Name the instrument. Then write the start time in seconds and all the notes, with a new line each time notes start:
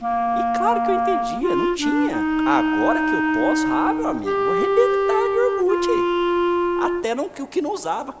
clarinet
0.00 A#3
1.41 F4
1.78 D4
2.09 D#4
4.23 G4
5.65 F4